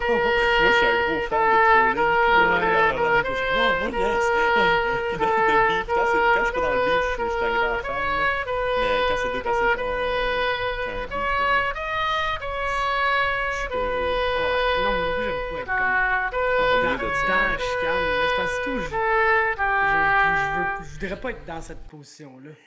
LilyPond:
\new Staff \with { instrumentName = "oboe" } { \time 4/4 \tempo 4 = 92 ais'2 a'4 ais'4 | a'8 ais'8 c''4 ais'2 | a'4 ais'4 b'4 ais'4 | cis''4 b'4. ais'8 b'4~ |
b'4 cis''4 dis''4 cis''4~ | cis''4 b'2. | fis'4 b'4 cis''4 b'4~ | b'4 a'4 g'2 | }